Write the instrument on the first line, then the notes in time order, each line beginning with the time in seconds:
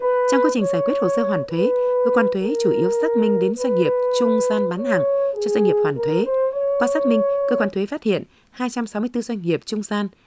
horn
0.00 B4
0.58 C#5
1.49 B4
2.41 A#4
3.56 B4
4.76 C#5
5.33 G#4
5.95 A#4
6.25 C5
6.52 C#5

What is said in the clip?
Trong quá trình giải quyết hồ sơ hoàn thuế, cơ quan thuế chủ yếu xác minh đến doanh nghiệp trung gian bán hàng cho doanh nghiệp hoàn thuế. Qua xác minh, cơ quan thuế phát hiện 264 doanh nghiệp trung gian